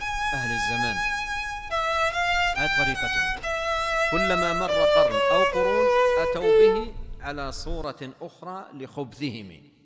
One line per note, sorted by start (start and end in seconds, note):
0.00 1.70 G#5
1.70 2.12 E5
2.12 2.55 F5
2.55 2.94 G5
2.94 3.37 F#5
3.43 4.68 E5
4.68 5.10 D5
5.11 5.52 C#5
5.52 6.37 B4
6.41 6.84 A4